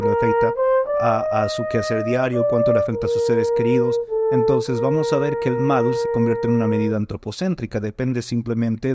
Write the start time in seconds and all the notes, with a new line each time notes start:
0.00 A#4
0.55 C5
0.86 D5
1.15 D#5
2.32 D5
2.91 A#4
4.08 A4
4.65 A#4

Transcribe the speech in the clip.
le afecta a, su quehacer diario, cuánto le afecta a sus seres queridos. Entonces, vamos a ver que el mal se convierte en una medida antropocéntrica, depende simplemente